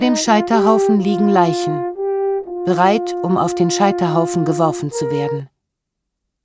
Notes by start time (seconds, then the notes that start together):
0.00 D#4
0.25 F4
0.49 G4
0.97 F4
1.94 G4
2.46 F4
4.91 A#4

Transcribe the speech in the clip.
dem Scheiterhaufen liegen Leichen, bereit, um auf den Scheiterhaufen geworfen zu werden.